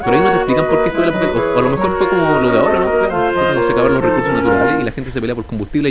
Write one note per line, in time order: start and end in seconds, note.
0.00 0.47 A#3
0.00 0.89 F#4
0.00 0.46 C#5
0.00 0.44 F#5
0.47 0.66 B3
0.47 1.79 B4
0.47 0.91 D#5
0.66 0.89 A#3
0.89 1.12 G#3
0.89 1.11 E4
0.89 1.11 E5
1.11 1.34 F#3
1.11 1.34 F#4
1.11 1.33 D#5
1.34 1.75 E3
1.34 1.78 G#4
1.34 2.22 C#5
1.75 1.97 F#3
1.75 3.10 F#4
1.75 2.64 A#4
2.00 2.21 F4
2.21 2.43 D#4
2.21 3.10 D#5
2.44 2.66 C#4
2.64 2.90 C4
2.64 2.85 A4
2.85 3.10 A#3
2.85 3.07 A#4
3.08 3.32 A3
3.08 3.99 F4
3.08 3.75 C5
3.08 3.32 F5
3.34 3.54 F3
3.34 3.54 D#5
3.54 3.98 A#3
3.54 3.98 C#5
3.78 4.00 A#4
3.98 4.42 F3
3.98 4.21 D#4
3.98 4.44 A4
3.98 4.22 C5
4.22 4.88 C#4
4.22 4.89 A#4
4.44 4.88 A#2
4.44 4.88 F4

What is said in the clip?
pero ahí no te explican por qué fue el apocalipsis. O a lo mejor fue como lo de ahora, ¿no? Claro. Que fue como se acabaron los recursos naturales y la gente se pelea por combustible